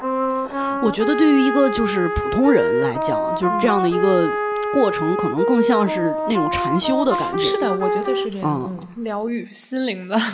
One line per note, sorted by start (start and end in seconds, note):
0.00 0.49 C4
0.49 0.98 C#4
1.00 2.43 G#4
2.43 2.92 A#4
2.94 3.42 D#4
3.42 3.65 F4
3.65 3.90 F#4
3.91 5.36 G#4
5.36 5.85 A#4
5.85 6.34 D#4
6.34 6.82 F4
6.82 7.06 D#4
7.09 7.32 F4
7.32 7.80 G4
7.80 8.04 G#4
8.04 8.28 G4